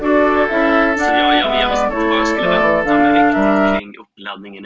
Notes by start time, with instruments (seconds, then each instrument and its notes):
0.00 bassoon D4, clarinet F#4, oboe A4, flute D5
0.48 bassoon C#4, clarinet E4, flute E5
0.95 clarinet D4, bassoon D4, flute F#5
1.42 bassoon G#3, clarinet B3, oboe B4, flute E5
1.69 flute D5
1.88 bassoon A3, clarinet E4, oboe A4, flute C#5
2.35 bassoon F3, flute D5
2.41 clarinet A3
2.60 bassoon E3
2.84 bassoon D3, clarinet D4, flute F5
3.32 bassoon G3, oboe A#4, flute E5